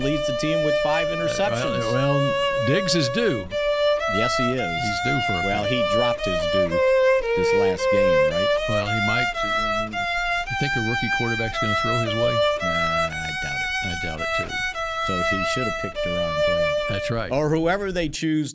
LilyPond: \new Staff \with { instrumentName = "violin" } { \time 4/4 \tempo 4 = 112 d''2. cis''4~ | cis''2~ cis''8 d''4 e''8~ | e''8 f''2 d''4 dis''8 | d''8 c''4 ais'4 c''4 d''8 |
dis''8 f''4 e''4 f''4 g''8~ | g''4. e''4 d''4 e''8~ | e''8 fis''2 e''8 fis''8 e''8~ | e''4.~ e''16 d''2~ d''16 | }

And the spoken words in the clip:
leads the team with five uh, interceptions. Well, well, Diggs is due. Yes, he is. He's due for a Well, pick. he dropped his due this last game, right? Well, he might. Uh, you think a rookie quarterback's going to throw his way? Nah, I doubt it. I doubt it too. So he should have picked DaRon Bland. That's right. Or whoever they choose